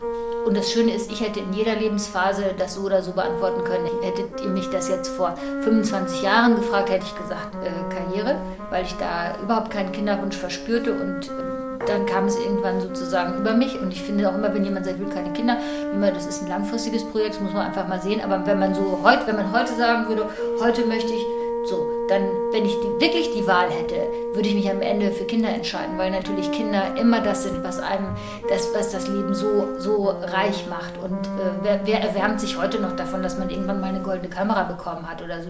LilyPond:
\new Staff \with { instrumentName = "bassoon" } { \time 4/4 \tempo 4 = 56 ais4 gis2 ais4 | c'4 cis'8 c'8 ais8 gis8 fis4 | gis4 cis4 cis'8 c'8 ais4 | c'4 cis'4 d'2 |
dis'4 d'4 dis'4 ais4~ | ais1 | dis'8 d'8 c'4 gis8 ais8 c'4 | f4 g4 c'2 | }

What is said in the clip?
Und das Schöne ist, ich hätte in jeder Lebensphase das so oder so beantworten können. Hättet ihr mich das jetzt vor 25 Jahren gefragt, hätte ich gesagt äh, Karriere, weil ich da überhaupt keinen Kinderwunsch verspürte. Und äh, dann kam es irgendwann sozusagen über mich. Und ich finde auch immer, wenn jemand sagt, ich will keine Kinder, immer, das ist ein langfristiges Projekt, das muss man einfach mal sehen, aber wenn man so heute, wenn man heute sagen würde, heute möchte ich so, dann, wenn ich die, wirklich die Wahl hätte, würde ich mich am Ende für Kinder entscheiden, weil natürlich Kinder immer das sind, was einem, das, was das Leben so, so reich macht. Und äh, wer, wer erwärmt sich heute noch davon, dass man irgendwann mal eine goldene Kamera bekommen hat oder so?